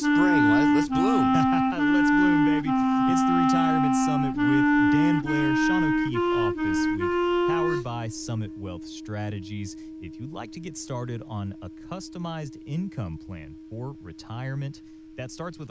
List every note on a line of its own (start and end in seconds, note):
0.00 0.87 D4
0.87 1.74 C4
1.75 2.62 D4
2.64 4.35 C4
4.35 5.22 D4
5.23 6.10 D#4
6.11 6.54 F4
6.54 6.96 D#4
6.96 7.82 F4
7.82 15.64 D#4